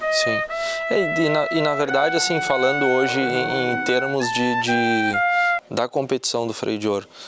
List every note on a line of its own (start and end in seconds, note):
0.00 0.47 D#5
0.48 1.86 E5
1.86 4.18 F#5
4.18 4.65 A5
4.67 5.13 G5
5.13 5.59 F5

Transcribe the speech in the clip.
Sim. É, E, na, e na verdade, assim, falando hoje em, em termos de, de- da competição do freio de ouro,